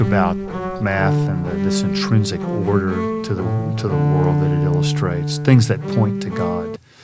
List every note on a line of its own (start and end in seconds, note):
0.01 0.49 G3
0.51 0.97 F#3
0.97 1.46 D3
1.48 2.42 G3
2.42 2.65 F3
2.65 2.89 G3
2.90 3.38 A3
3.40 3.88 A2
3.88 5.82 D3
5.82 6.30 G3
6.30 6.76 A3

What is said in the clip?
about math and the, this intrinsic order to the to the world that it illustrates, things that point to God.